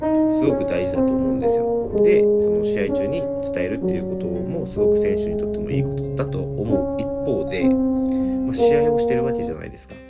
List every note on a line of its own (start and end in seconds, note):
0.01 0.48 D#4
0.48 0.94 C#4
0.94 1.42 C4
1.42 1.89 A#3
1.93 2.88 G#3
2.88 3.81 C#4
3.81 4.76 F#3
4.76 5.70 G#3
5.70 6.65 C#3
6.69 7.61 C#4
7.61 8.56 C4
8.58 9.53 A#3